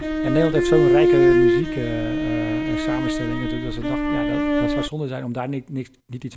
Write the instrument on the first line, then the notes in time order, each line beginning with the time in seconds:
viola
0.00 D#4
0.53 F4
1.62 D#4
3.82 D4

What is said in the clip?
ja, Nederland heeft zo'n rijke muziek samenstelling natuurlijk. Dat ze dachten, ja, dat, dat zou zonde zijn om daar niet, niet, niet iets